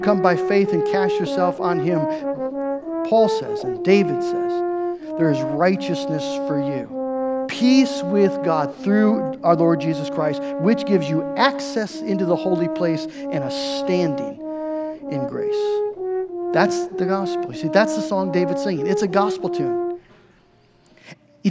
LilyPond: \new Staff \with { instrumentName = "horn" } { \time 4/4 \tempo 4 = 96 fis'4 gis'4 cis'8 fis'8 dis'8 cis'16 c'16 | cis'8 e'8 a'8 gis'16 fis'16 f'2 | dis'4 cis'2 c'4 | cis'2 c'4 cis'4~ |
cis'2. dis'4~ | dis'4 cis'2 dis'4 | cis'8 gis'4 fis'8 f'4 fis'8 f'8 | dis'4 cis'4 gis'8 fis'8 f'4 | }